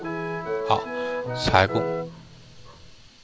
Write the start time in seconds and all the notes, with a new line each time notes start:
0.00 E3 E4 G#4 G#5
0.43 A3 C#5 F#5
0.65 G#5
0.76 B4 A5
0.84 B3 G#5
1.24 B2 D#4 F#5
1.44 A4
1.65 E3 B3 G#4 E5